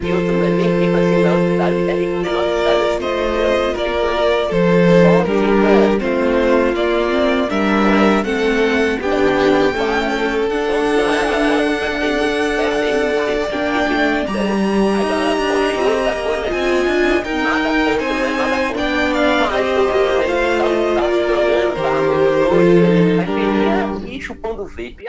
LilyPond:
<<
  \new Staff \with { instrumentName = "violin" } { \time 4/4 \tempo 4 = 80 c''2. d''4 | dis''4 d''4 c''4 ais'4 | c''4 d''4 e''4 fis''4 | g''2 fis''2~ |
fis''2 g''4 ais''4~ | ais''2 gis''4 g''4 | gis''4 g''8 f''8 dis''4 f''8 dis''8 | d''4 c''2 ais'4 | }
  \new Staff \with { instrumentName = "violin" } { \time 4/4 a'2. ais'4 | c''4 ais'4 a'4 g'4 | f'2 ais'4 a'4 | g'4 a'2. |
d''1 | dis''2. ais'4 | c''4 d''4 c''2 | ais'2 a'4 g'4 | }
  \new Staff \with { instrumentName = "viola" } { \time 4/4 f'1~ | f'2~ f'8 dis'8 d'4 | c'4 ais8 c'8 d'4 c'4 | d'4 a4 d'2 |
a'2 d'4 g'4~ | g'2 f'4 dis'4~ | dis'4 d'4 g'4 f'4~ | f'4 g'4 f'8 dis'8 d'4 | }
  \new Staff \with { instrumentName = "cello" } { \time 4/4 f2. ais4 | a4 ais4 f4 g4 | a4 ais4 g4 a4 | b4 cis'4 d'2~ |
d'2 ais8 a8 g4 | dis'8 d'8 c'8 ais8 c'8 d'8 dis'4 | c'4 b4 c'8 ais8 a4 | ais4 dis4 f4 g4 | }
>>